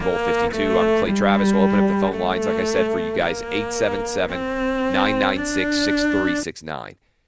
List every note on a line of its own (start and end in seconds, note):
0.00 0.51 A#3
0.52 1.05 A3
1.08 2.12 G3
2.12 3.19 A3
3.23 4.29 A#3
4.29 5.36 C4
5.36 6.43 D4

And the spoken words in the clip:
Bowl 52. I'm Clay Travis. We'll open up the phone lines, like I said, for you guys 877 996 6369.